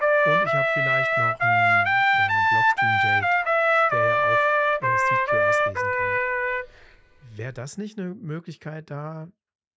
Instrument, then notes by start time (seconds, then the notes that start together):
trumpet
0.00 D5
0.45 E5
1.39 F5
1.85 G5
2.28 A5
2.77 G5
3.21 F5
3.45 E5
3.90 D5
4.82 C5
5.26 D5
5.75 B4